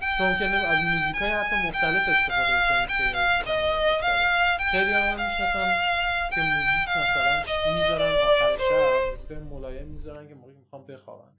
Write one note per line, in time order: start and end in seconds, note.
0.00 1.13 G5
1.13 1.70 G#5
1.73 2.29 G5
2.29 2.86 F5
2.88 3.14 G5
3.14 3.42 F5
3.45 4.01 D#5
4.01 4.58 F5
4.58 5.15 G5
5.17 6.31 F5
6.31 6.86 G5
6.86 7.43 F5
7.46 7.98 D#5
7.98 8.55 D5
8.58 9.15 C5